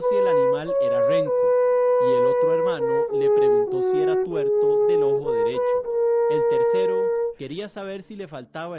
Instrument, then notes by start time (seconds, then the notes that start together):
horn
0.00 B4
0.65 C#5
1.26 B4
2.78 A#4
3.09 G#4
3.66 F#4
4.30 G#4
5.24 A#4
5.53 B4
5.84 A#4